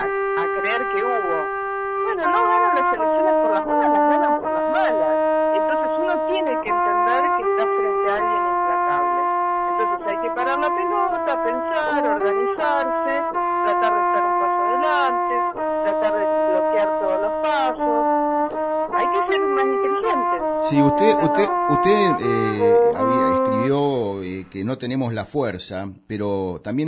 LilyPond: \new Staff \with { instrumentName = "trombone" } { \time 4/4 \tempo 4 = 81 g'2. f'4 | dis'4 d'4 dis'2~ | dis'4 f'4 g'4 f'4~ | f'4. e'8 f'4 e'4 |
d'8 g'8 e'4 f'2~ | f'4 dis'2. | d'4 dis'8 f'8 g'4 f'8 dis'8 | d'4 f'4 g'8 ais8 c'4 | }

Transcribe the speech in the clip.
a, creer que hubo. Bueno, no ganan las elecciones por las buenas, las ganan por las malas. Entonces uno tiene que entender que está frente a alguien implacable. Entonces hay que parar la pelota, pensar, organizarse, tratar de estar un paso adelante, tratar de bloquear todos los pasos. Hay que ser más inteligentes. Sí, usted, usted, usted eh, había, escribió eh, que no tenemos la fuerza, pero también